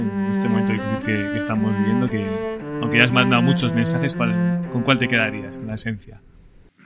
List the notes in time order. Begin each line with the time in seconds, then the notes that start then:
0.00 G3
0.77 C4
1.01 D4
1.56 G3
2.08 A3
2.60 D3
3.09 G3
3.34 F3
3.61 E3
4.13 F3
4.65 C3